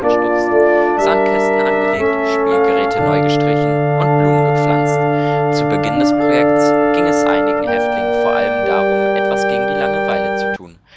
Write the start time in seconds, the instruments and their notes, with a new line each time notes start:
0.00 tuba A#3, trombone D4, horn F4, trumpet D5
0.50 tuba A3
0.98 tuba G3, horn A#4, trumpet E5
1.97 tuba A3, trombone C#4, horn A4
2.50 trumpet F5
2.97 tuba D3, trombone D4
5.93 tuba D4, horn D5
6.18 trombone A4
7.63 tuba A#3, trombone A#4, trumpet G5
8.61 tuba G3